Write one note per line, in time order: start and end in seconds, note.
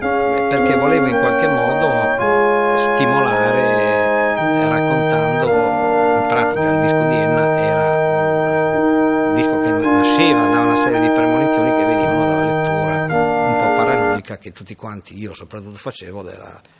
0.00 0.56 C#4
0.00 1.66 C#4
0.00 1.09 G#4
0.00 1.10 F5
0.58 1.08 C4
1.08 2.17 A#3
1.08 3.28 C#5
1.08 2.19 G5
1.67 2.17 D#4
2.17 4.37 G#3
2.17 3.26 F4
2.17 4.36 G#5
3.28 5.47 D#4
3.28 4.37 C5
4.36 5.45 D#3
4.36 13.64 A#4
4.36 5.45 G5
5.45 6.55 A#3
5.45 6.55 D4
5.45 6.55 F5
6.55 8.73 D#3
6.55 9.82 D#4
6.55 9.82 G5
8.73 9.82 D#4
9.82 10.91 D4
9.82 10.90 F4
9.82 10.91 G#5
10.90 13.09 D#4
10.90 12.00 D#4
10.90 13.09 G5
12.02 13.10 D#3
13.09 14.19 A#3
13.09 14.18 D4
13.09 14.18 F5
13.64 14.18 G#4